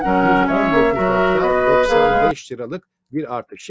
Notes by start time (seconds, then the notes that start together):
0.00 F#3 C#4 A#4 F#5
0.47 G#3 C#5 E5
0.71 A#3
0.94 F#3 F#4 A#4
1.39 B3 B4 D#5
1.85 A#3 G#4 F5
2.10 G#3